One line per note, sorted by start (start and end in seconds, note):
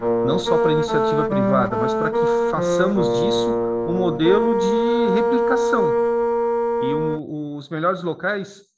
0.00 0.42 A#2
0.45 0.86 A#3
0.86 1.28 A3
1.28 1.69 G3
1.69 2.11 A3
2.11 2.53 A#3
2.55 2.93 F3
2.93 4.20 A#2
4.23 7.19 A#3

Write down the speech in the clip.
não só para iniciativa privada, mas para que façamos disso um modelo de replicação. E um, os melhores locais